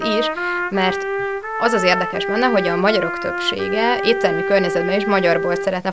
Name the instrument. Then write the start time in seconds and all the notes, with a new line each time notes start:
trumpet
0.00 D#4
0.36 F4
0.73 G4
1.42 A4
2.13 G4
2.86 F4
3.57 G4